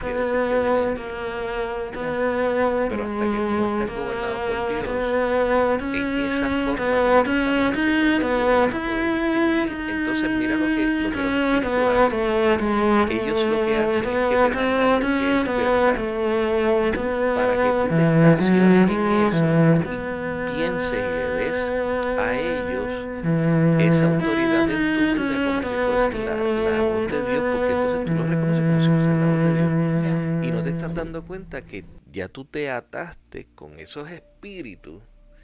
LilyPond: \new Staff \with { instrumentName = "cello" } { \time 4/4 \tempo 4 = 62 b4 ais4 b4 gis4 | ais4 b4 cis'4 b8 cis'8 | dis'8 b8 e'4 dis'4. cis'8 | b8 a8 gis8 a4 b8 c'8 cis'8 |
b8 a4 b4 e8 fis8 gis8 | e8 b2.~ b8 | e4 e'8 dis'8 cis'8 b8 a4 | b4 e2. | }